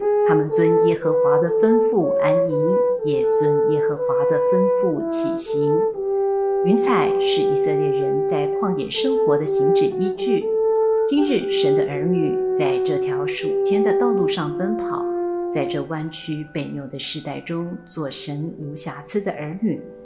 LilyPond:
\new Staff \with { instrumentName = "horn" } { \time 4/4 \tempo 4 = 121 gis'4 a'4 b'4 a'4 | cis''4 b'4 a'2 | b'2 e'4 a'4 | g'1~ |
g'2 a'4 g'4 | fis'8 g'8 a'4. g'16 fis'16 g'4 | fis'2. g'4~ | g'4 f'2. | }